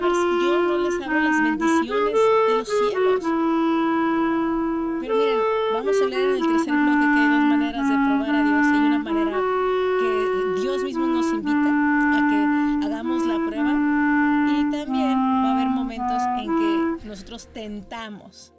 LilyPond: \new Staff \with { instrumentName = "clarinet" } { \time 4/4 \tempo 4 = 113 f'2 dis'4 e'8 gis'8 | a'4 gis'8 fis'8 e'2~ | e'4. a'4. g'8 fis'8 | e'8 d'2 cis'4 d'8~ |
d'4 e'8 fis'2~ fis'8~ | fis'8 e'4 d'2~ d'8~ | d'8 e'4 d'2~ d'8 | c'2 b4 e'4 | }